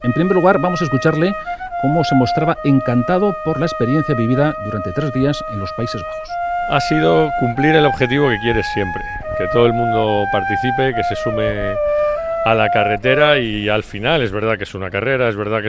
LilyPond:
\new Staff \with { instrumentName = "flute" } { \time 4/4 \tempo 4 = 143 dis''2.~ dis''8 f''16 fis''16 | f''2 dis''2~ | dis''1~ | dis''2. f''4~ |
f''2 g''4 gis''4~ | gis''2 dis''4 f''4 | g''2 f''8 dis''8 d''8 dis''8 | d''4 e''4 f''4 d''4 | }